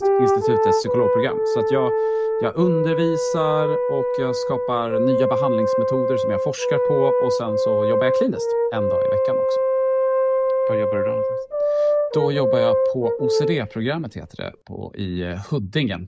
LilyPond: \new Staff \with { instrumentName = "horn" } { \time 4/4 \tempo 4 = 141 g'4 a'4 b'4 a'4~ | a'2 b'2~ | b'2.~ b'8 c''8~ | c''2.~ c''8 b'8~ |
b'4. c''2 ais'8~ | ais'8 c''2.~ c''8~ | c''2. d''4~ | d''8 ais'8 c''4. ais'8 a'4 | }